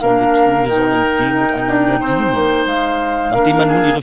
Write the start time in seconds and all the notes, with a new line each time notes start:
0.00 A#3 D4 A#4 F5
0.66 D#3 D#4 G5
1.32 D#4
1.67 D4
2.00 C4 C5
2.34 A#3
2.65 G#3 F5
3.32 A#3 D4 A#4
3.68 G#4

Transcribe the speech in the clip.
sollen wir tun? Wir sollen in Demut einander dienen. Nachdem er nun ihre